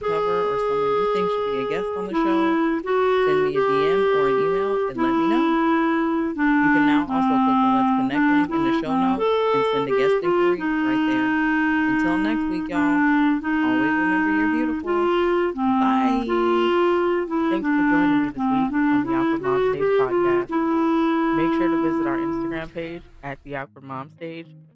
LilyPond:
\new Staff \with { instrumentName = "clarinet" } { \time 4/4 \tempo 4 = 85 gis'2. e'4 | fis'4 g'2 e'4~ | e'4 d'4 c'4. d'8 | e'8 c'8 a'4 g'8 f'8 dis'4~ |
dis'2 d'4 dis'4~ | dis'4 f'4 c'4 f'4~ | f'8 e'8 d'4 c'8 d'8 e'8 fis'8 | g'8 f'8 e'2. | }